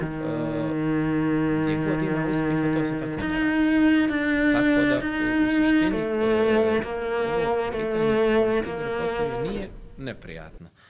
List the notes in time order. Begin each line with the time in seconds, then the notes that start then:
0.00 D#3
3.20 D#4
4.09 D4
5.00 D#4
5.91 A3
6.82 A#3
7.72 A3
8.64 A#3